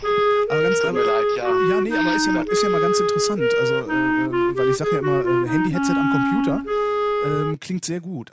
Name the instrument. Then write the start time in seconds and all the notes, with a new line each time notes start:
clarinet
0.02 G#4
0.47 A#4
0.92 G#4
1.41 F#4
1.87 D#4
2.45 G#4
3.37 A#4
3.86 D#4
4.29 F4
4.54 G4
4.80 G#4
5.00 F#4
5.23 F4
5.45 D#4
5.70 C#4
6.64 G#4